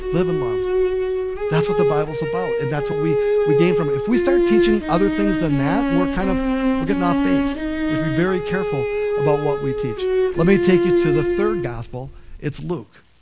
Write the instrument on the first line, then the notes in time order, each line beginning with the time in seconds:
viola
0.00 F#4
1.36 G#4
2.07 A#4
2.74 G#4
4.11 F4
4.80 D#4
5.49 C#4
6.20 C4
6.87 C#4
7.55 D#4
8.25 G#4
9.97 F#4
10.34 F4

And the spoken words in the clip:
Live and love. That's what the Bible's about, and that's what we, we gain from it. If we start teaching other things than that, we're kind of we're getting off base. We should be very careful about what we teach. Let me take you to the third gospel. It's Luke.